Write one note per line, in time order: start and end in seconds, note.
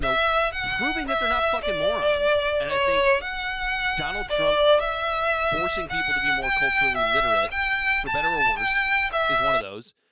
0.02 0.52 E5
0.52 1.05 F#5
1.07 1.61 E5
1.62 2.69 D5
2.69 3.21 C#5
3.21 4.28 F#5
4.29 4.79 D5
4.79 5.87 E5
5.89 6.42 F#5
6.42 6.94 G5
6.94 7.48 E5
7.51 8.04 G5
8.06 8.56 A5
8.56 9.09 G5
9.12 9.61 E5